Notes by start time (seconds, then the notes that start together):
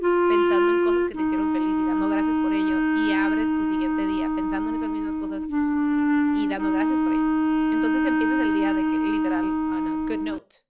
0.00 F4
1.13 D#4
5.48 D4
6.56 D#4